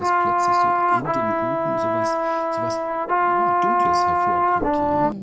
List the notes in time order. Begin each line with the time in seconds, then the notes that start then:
0.00 F4
1.05 E4
3.08 F4
4.63 D4